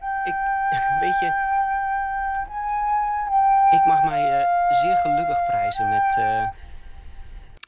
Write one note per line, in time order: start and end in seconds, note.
0.00 2.47 G5
2.47 3.28 G#5
3.28 4.09 G5
4.09 5.72 F5
5.72 6.54 G5